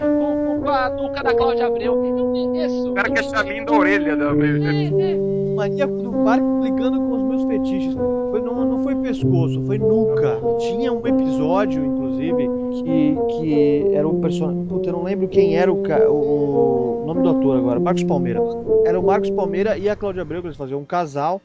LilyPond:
\new Staff \with { instrumentName = "tuba" } { \time 4/4 \tempo 4 = 98 d'4 cis'4 ais4 b4~ | b4 cis'4 d'4 d4 | g2 c'2~ | c'4 b4 c'4 c4 |
a4 ais4 c'2 | b4 c'8 ais8 a8 g8 f4 | fis4 g4 a4 ais4 | c'4 f4 ais8 a8 g4 | }